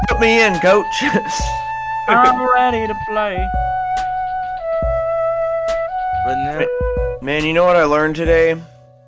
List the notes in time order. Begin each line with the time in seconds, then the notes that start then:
0.00 G#5
0.66 A5
3.32 F#5
4.59 E5
5.87 F#5
6.55 B4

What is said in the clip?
Put me in, coach. I'm ready to play. But now, man, you know what I learned today?